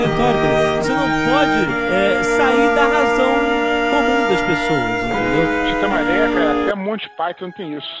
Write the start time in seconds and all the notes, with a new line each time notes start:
0.00 D#3 G4 D#5
0.07 A#3
0.82 D#4 A#4 G5
1.66 A#3 D4 F5
5.12 G#3 D#4 B4
5.90 A#3 D4 A#4
6.33 G#4